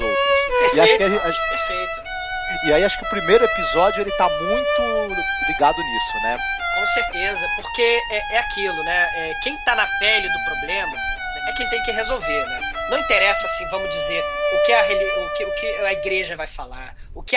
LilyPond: \new Staff \with { instrumentName = "violin" } { \time 4/4 \tempo 4 = 118 cis''4 b'8 a'8 e''2 | fis''2 e''2 | d''2 g''4 ais''4 | a''8 g''8 f''4 g''8 gis''8 ais''4 |
gis''2. g''4~ | g''4 a''8 g''8 fis''2 | e''8 fis''16 g''16 e''2 d''4~ | d''1 | }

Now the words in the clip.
outros. Perfeito, e acho que a, a, perfeito. E aí acho que o primeiro episódio ele tá muito ligado nisso, né? Com certeza, porque é, é aquilo, né? É, quem está na pele do problema né, é quem tem que resolver, né? Não interessa, assim, vamos dizer, o que a, o que, o que a igreja vai falar, o que